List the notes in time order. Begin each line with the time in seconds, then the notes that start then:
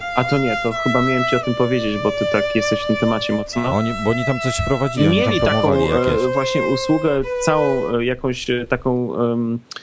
0.00 F5
0.71 E5
1.42 D5
3.52 E5
4.97 D5
5.72 C5
7.23 B4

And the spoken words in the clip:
a to nie, to chyba miałem ci o tym powiedzieć, bo ty tak jesteś w tym temacie mocno. Oni, bo oni tam coś wprowadzili, oni Mieli tam taką promowali jakieś. e, właśnie usługę, całą e, jakąś e, taką em,